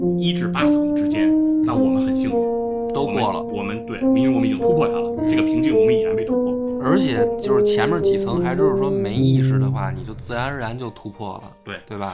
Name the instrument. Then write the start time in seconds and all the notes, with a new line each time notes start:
tuba
0.00 F3
0.59 D4
1.12 D#4
1.74 C4
2.30 A#3
4.01 C4
4.59 A#3
5.17 D#4
5.70 A3
6.28 B3
6.84 C4
7.15 A#3
7.42 G#3
8.01 G3
8.32 F3
8.56 G3
9.15 C3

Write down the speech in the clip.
一至八层之间，那我们很幸运。都过了，我们对，因为我们已经突破它了，嗯这个瓶颈我们已然被突破。而且就是前面几层还就是说没意识的话，你就自然而然就突破了，对对吧？